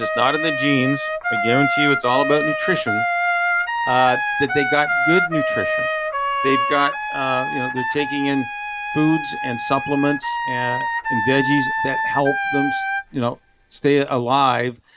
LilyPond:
\new Staff \with { instrumentName = "trumpet" } { \time 4/4 \tempo 4 = 147 dis''2. f''4~ | f''4 dis''2 f''4~ | f''4 ais''4 gis''4 fis''4 | f''4 dis''2 cis''4~ |
cis''4 gis''2 a''8 gis''8~ | gis''1~ | gis''4 ais''2 a''4~ | a''2 g''2 | }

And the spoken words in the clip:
It's not in the genes. I guarantee you it's all about nutrition. Uh, that they got good nutrition. They've got, uh, you know, they're taking in foods and supplements and, uh, and veggies that help them, you know, stay alive,